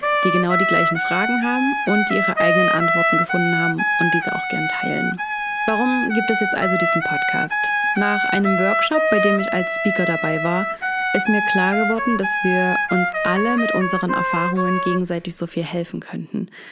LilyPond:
\new Staff \with { instrumentName = "trumpet" } { \time 4/4 \tempo 4 = 128 d''4 e''4 fis''4 gis''4 | fis''8 e''8 dis''4 e''4 fis''4 | gis''4 fis''2 gis''4~ | gis''4 fis''4 e''4 fis''4 |
gis''4 fis''4 e''4 dis''4 | e''2. fis''4 | gis''4 f''8 cis''8 gis''4. f''8 | dis''8 cis''8 dis''8 cis''8 c''4 cis''4 | }